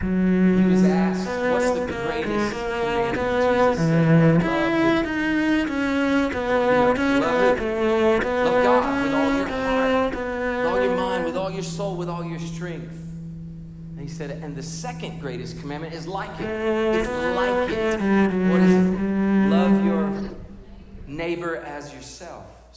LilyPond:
\new Staff \with { instrumentName = "cello" } { \time 4/4 \tempo 4 = 95 fis2 b4 ais8 gis8 | ais4 b4 e4 e'4 | dis'4 cis'4 b4 cis'8 b8 | a4 b4 cis'4 c'4 |
b2 e2~ | e1~ | e2 a4 b4 | a8 g8 fis4 g2 | }